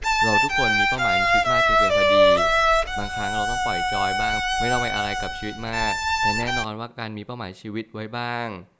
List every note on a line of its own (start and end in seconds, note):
0.03 0.49 A5
0.49 0.96 G5
0.97 1.44 F5
1.44 1.89 E5
1.89 2.37 D5
2.37 2.84 E5
2.86 5.72 F#5
5.72 6.43 A5
6.46 6.64 G5